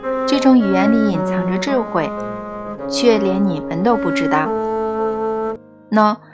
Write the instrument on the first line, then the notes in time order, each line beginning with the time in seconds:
bassoon
0.02 C4
0.58 C#4
1.12 F#3
1.66 G#3
2.76 C#3
3.89 C#4
4.43 A3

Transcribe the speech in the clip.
这种语言里隐藏着智慧，却连你们都不知道。那